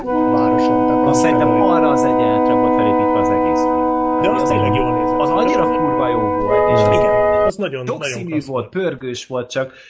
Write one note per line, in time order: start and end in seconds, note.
0.00 7.50 B3
0.00 7.50 B4
0.00 6.43 F#5
0.06 6.46 D#4
6.46 7.50 G#4
6.46 7.50 D#5